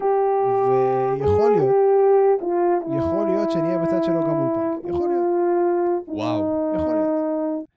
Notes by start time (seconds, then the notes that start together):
0.00 G4
1.20 G#4
1.58 G4
2.41 F4
2.81 E4
4.83 F4
6.07 D#4